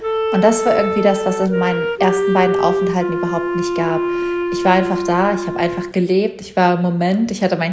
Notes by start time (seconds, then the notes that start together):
0.00 A4
1.48 A#4
1.98 G4
2.97 F4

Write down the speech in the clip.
Und das war irgendwie das, was es in meinen ersten beiden Aufenthalten überhaupt nicht gab ich war einfach da, ich habe einfach gelebt, ich war im Moment, ich hatte mein